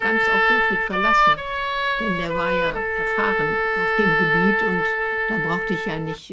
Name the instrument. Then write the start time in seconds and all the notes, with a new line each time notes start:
oboe
0.00 A4
0.91 D5
1.36 C#5
2.28 B4
2.74 A4